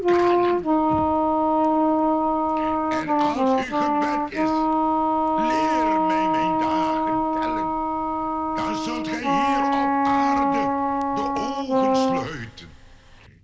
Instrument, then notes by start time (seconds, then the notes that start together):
saxophone
0.00 F4
0.61 D#4
3.04 D4
3.34 C4
3.68 D4
4.31 D#4
9.19 C#4
11.65 C4